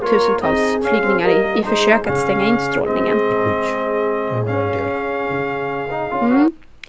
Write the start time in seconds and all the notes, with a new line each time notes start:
0.00 A#3 F4 A#4 C#5
0.40 C4 D#4 G#4 D#5
0.81 C#4 F5
1.01 C4
1.21 G3 A#3 A#4 D#5
1.63 G#3 D#4 G#4 C5
2.05 C#3 C#4 F5
2.84 G#3 C4 D#5
4.46 C#4 F5
5.29 C#3
5.90 D#4
6.10 C#4 F4
6.30 F#4 A#4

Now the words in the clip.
tusentals flygningar i, i försök att stänga in strålningen. Oj. Det var ju en del. Mm.